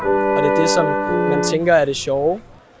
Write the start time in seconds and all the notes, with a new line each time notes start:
0.00 G3 D4 B4
1.05 F3 G#4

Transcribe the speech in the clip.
Og det er det, som man tænker er det sjove.